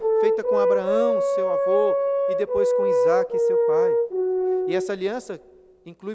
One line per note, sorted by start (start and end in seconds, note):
0.00 0.41 A4
0.43 0.82 B4
0.82 2.47 C#5
2.47 3.29 B4
3.30 4.10 A#4
4.10 4.92 F#4